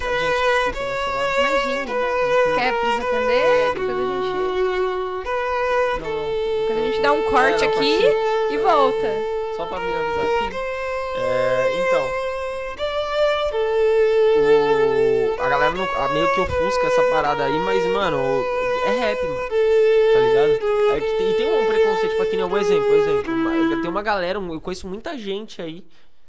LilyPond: \new Staff \with { instrumentName = "violin" } { \time 4/4 \tempo 4 = 80 b'4 cis''4. b'4 ais'8 | b'4 fis'2 b'4 | a'1~ | a'4 ais'4 c''2~ |
c''4 d''4 a'2~ | a'8 b'8 cis''4 b'4 ais'4 | b'2 a'4. gis'8 | a'2 gis'4 e'4 | }